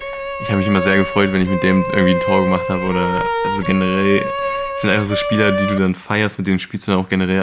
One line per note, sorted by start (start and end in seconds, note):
0.00 1.44 C#5
1.45 2.89 C5
2.89 3.61 A#4
3.62 5.06 C#5
5.09 5.78 D5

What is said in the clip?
ich habe mich immer sehr gefreut, wenn ich mit dem irgendwie ein Tor gemacht habe. Oder, also generell sind einfach so Spieler, die du dann feierst, mit denen spielst du dann auch generell